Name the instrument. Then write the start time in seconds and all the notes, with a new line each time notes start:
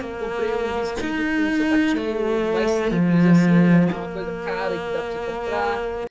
cello
0.00 A#3
1.00 D#4
1.97 A3
2.91 F3
3.91 A#3